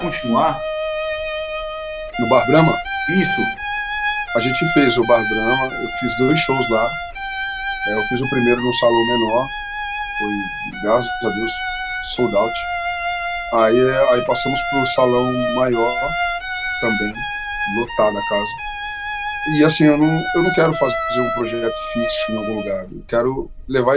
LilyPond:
\new Staff \with { instrumentName = "violin" } { \time 4/4 \tempo 4 = 84 dis''2. f''4 | g''4 gis''4 f''4 g''4 | f''2 g''4. gis''8 | ais''4 gis''2 fis''4~ |
fis''4 f''2 dis''4 | f''4 dis''4 f''4 fis''4 | gis''4 ais''4 gis''2 | fis''4 e''4 dis''2 | }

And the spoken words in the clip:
continuar? No Bar Brahma? Isso a gente fez o Bar Brahma, eu fiz dois shows lá. É, eu fiz o primeiro no salão menor, foi, graças a Deus, sold out. Aí, aí passamos para o salão maior também, lotada a casa. E assim, eu não, eu não quero fazer um projeto fixo em algum lugar. Eu quero levar